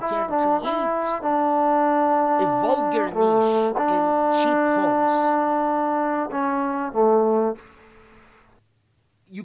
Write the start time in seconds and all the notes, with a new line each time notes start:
0.00 E4
0.29 D4
0.63 E4
1.21 D4
3.12 A3
3.77 D4
6.31 C#4
6.92 A3